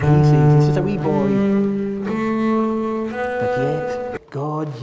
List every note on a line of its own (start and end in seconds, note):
0.01 1.03 D3
1.03 2.06 G3
2.07 3.11 A3
3.11 4.14 B3